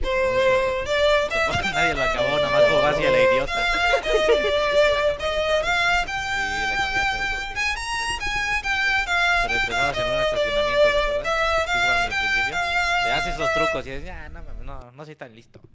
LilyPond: \new Staff \with { instrumentName = "violin" } { \time 4/4 \tempo 4 = 139 c''2 d''4 e''8 f''16 g''16 | f''8 e''8 d''2 c''4 | f''4~ f''16 dis''8. d''2 | dis''4 f''4 g''2~ |
g''4. gis''8 ais''4 gis''4 | g''4 f''4 g''8 f''8 dis''4 | d''2 e''4 f''4 | g''4 f''2 e''4 | }